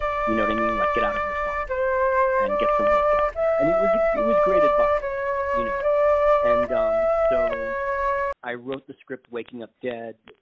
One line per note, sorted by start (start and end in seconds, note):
0.00 1.67 D5
1.68 2.47 C5
2.47 3.30 D5
3.34 4.16 E5
4.16 4.99 D5
5.00 5.83 C#5
5.83 6.66 D5
6.67 7.49 E5
7.49 8.33 C#5